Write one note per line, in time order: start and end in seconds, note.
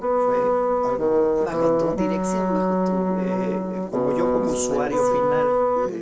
0.00 0.98 B3
0.98 1.47 D#3
1.49 1.96 E3
1.96 3.90 F#3
3.90 4.89 B2
4.90 5.88 B3